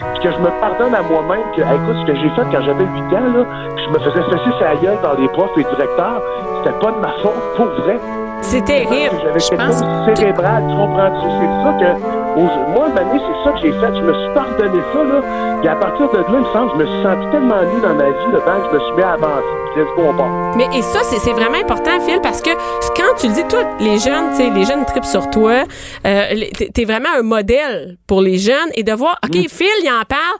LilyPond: <<
  \new Staff \with { instrumentName = "flute" } { \time 4/4 \tempo 4 = 75 b'2. cis''4~ | cis''4 d''4 cis''4 d''4~ | d''2 cis''4 d''4 | e''4 fis''4 g''4 f''4 |
e''4 d''4 dis''4 f''8 dis''8 | d''4 dis''4 c''4 d''4 | c''2 d''4 ais'4 | d''4 dis''4 f''2 | }
  \new Staff \with { instrumentName = "flute" } { \time 4/4 fis'4 gis'2.~ | gis'8 ais'8 b'4 ais'4 b'4 | a'4 b'4 a'2 | g'4 fis'4 b'4 a'4 |
g'8 a'8 b'4 c''2 | ais'2 c''4. ais'8~ | ais'4 a'4 ais'4 f'4 | ais'4 gis'2. | }
  \new Staff \with { instrumentName = "trombone" } { \time 4/4 dis'2 e'2~ | e'4 fis'2.~ | fis'4 e'2 a8 b8 | cis'4 d'2 c'8 d'8 |
e'8 f'8 g'2 f'4~ | f'4 g'4 f'2 | g'4 f'2 d'4 | f'4 dis'4 cis'2 | }
  \new Staff \with { instrumentName = "double bass" } { \time 4/4 b4 gis4 e4 cis4~ | cis4 b,4 fis4 b4 | fis4 gis4 a8 g8 fis4 | e4 d4 g4 a8 b8 |
c'4 g4 c'8 ais8 a4 | ais8 gis8 g4 a4 ais4 | dis4 f4 ais2~ | ais4 c'4 cis'2 | }
>>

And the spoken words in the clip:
que je me pardonne à moi-même que, écoute, ce que j'ai fait quand j'avais 8 ans, là, puis je me faisais fesser sa gueule par les profs et directeurs, c'était pas de ma faute, pour vrai. C'est terrible. j'avais quelque pense chose de cérébral. Tu comprends-tu? C'est ça que. Moi, année, c'est ça que j'ai fait. Je me suis pardonné ça, là. Puis à partir de là, il me semble, je me suis senti tellement mieux dans ma vie, le banc, que je me suis mis à avancer. Puis let's go, on part. Mais et ça, c'est vraiment important, Phil, parce que quand tu le dis, toi, les jeunes, tu sais, les jeunes tripent sur toi. Euh, t'es- vraiment un modèle pour les jeunes et de voir, ok, Phil, il en parle,